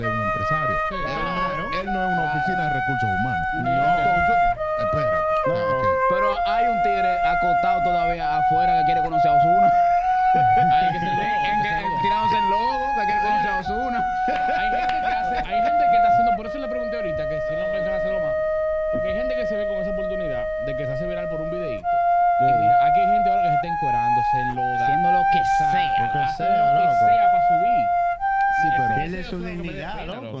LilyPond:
\new Staff \with { instrumentName = "flute" } { \time 4/4 \tempo 4 = 66 dis''4 cis''4 fis''2 | f''4 dis''4 c''4 f''4~ | f''4 fis''4 f''4 fis''4 | gis''4 ais''4 gis''4 fis''4~ |
fis''4 f''4 dis''2~ | dis''1 | f''2 gis''4 g''4~ | g''4 f''2 g''4 | }